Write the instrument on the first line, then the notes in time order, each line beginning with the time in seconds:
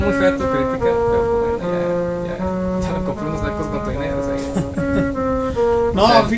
bassoon
0.00 C#4
0.38 C4
0.79 A#3
1.60 F3
2.38 F#3
3.14 G#3
3.92 C#3
4.75 C#4
5.13 C4
5.54 A#3
5.92 G#3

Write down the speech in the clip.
muy fea tu crítica, pero pues bueno, ya, ya, ya me compré unos tacos con tu dinero, o sea, ya, No,